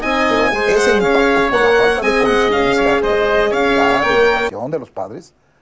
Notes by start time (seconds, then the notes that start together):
0.00 C4 D#4 D#5 G#5
0.50 G#3 G#4 C5
0.76 F#5
1.00 C#4 C#5 F5
1.51 A#3 A#4 F#5
2.01 C4 G#4 D#5 G#5
2.25 F#5
2.51 C#4 F5
2.76 C#5
3.01 G#3 C5 D#5
3.50 C#4 C#5 F5
4.01 A#3 A#4 G5